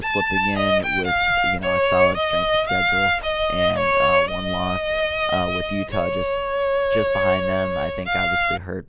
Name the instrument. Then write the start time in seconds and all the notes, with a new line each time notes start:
violin
0.01 A5
0.55 D#5
0.83 G5
1.04 F5
1.62 C#5
2.15 D#5
2.66 F5
3.22 D#5
3.75 C#5
4.27 D#5
5.91 C#5
8.05 F5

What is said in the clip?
slipping in with you know a solid strength of schedule and uh, one loss, uh, with Utah just just behind them. I think obviously hurt